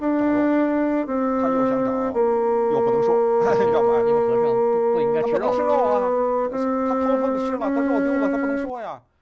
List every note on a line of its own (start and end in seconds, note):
0.00 1.06 D4
1.06 2.13 C4
2.13 5.40 A#3
5.40 6.50 B3
6.50 7.58 C4
7.58 8.67 C#4